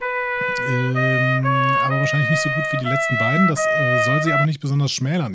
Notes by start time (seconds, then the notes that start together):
0.00 B4
0.94 D#5
1.43 C#5
1.89 D#5
2.84 E5
3.55 D#5
4.25 E5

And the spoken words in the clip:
Ähm, aber wahrscheinlich nicht so gut wie die letzten beiden. Das äh, soll sie aber nicht besonders schmälern.